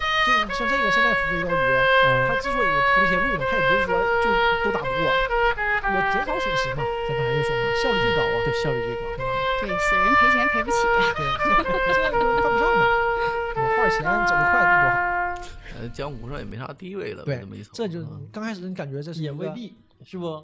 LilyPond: \new Staff \with { instrumentName = "oboe" } { \time 4/4 \tempo 4 = 124 dis''4 cis''2 c''4~ | c''4 cis''2 c''4 | ais'2 c''4 ais'8 gis'8 | g'4 c''4 ais'2~ |
ais'2. c''4 | d''2 ais'4 dis''8 d''8 | c''4 ais'2. | a'4 f'2. | }